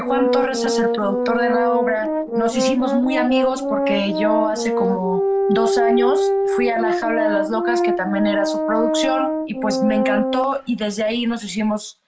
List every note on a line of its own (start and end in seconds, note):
0.00 0.50 B3
0.50 0.99 A#3
0.99 1.99 B3
2.01 2.26 D#4
2.27 2.51 A#3
2.51 2.76 C4
2.77 3.02 C#4
3.02 3.27 D#4
3.27 3.52 C4
3.54 4.03 C#4
4.03 4.52 D#4
4.52 5.00 A#3
5.00 6.75 G4
6.76 7.00 F4
7.00 7.50 D#4
7.51 8.01 F4
8.01 9.51 D#4
9.53 10.53 C4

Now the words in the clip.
Juan Torres es el productor de la obra nos hicimos muy amigos porque yo hace como dos años fui a La Jaula de las Locas, que también era su producción, y pues me encantó y desde ahí nos hicimos,